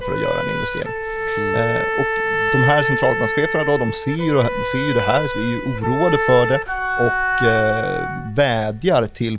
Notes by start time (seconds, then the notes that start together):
0.00 B4
0.84 A4
4.19 B4
5.81 A4
6.66 F#4